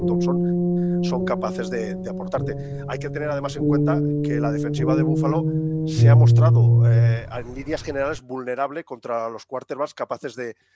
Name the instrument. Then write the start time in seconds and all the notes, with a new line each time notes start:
tuba
0.00 F3
1.16 F#3
2.37 C#3
3.58 D3
4.79 D#3
5.96 A#2